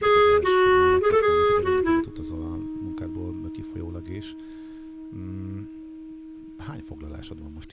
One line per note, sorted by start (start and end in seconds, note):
0.01 0.42 G#4
0.42 1.01 F#4
1.01 1.11 G#4
1.11 1.21 A4
1.21 1.62 G#4
1.62 1.83 F#4
1.83 2.02 E4
2.02 7.69 D#4